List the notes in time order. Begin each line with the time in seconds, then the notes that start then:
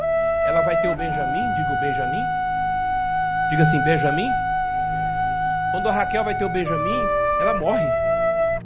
0.00 E5
0.96 F#5
6.65 D5
7.64 E5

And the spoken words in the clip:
Ela vai ter o Benjamim, diga o Benjamim. Diga assim, Benjamim. Quando a Raquel vai ter o Benjamim, ela morre.